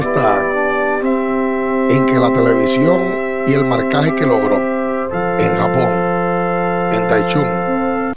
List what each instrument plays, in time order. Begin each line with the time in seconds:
0.00 tuba B3, trombone E4, horn G4, trumpet D5
0.53 trombone D4
1.00 trombone C4, tuba C4, trumpet E5
4.07 trombone G4, horn C5
5.10 tuba F3, trombone A4, trumpet F5
7.66 tuba C4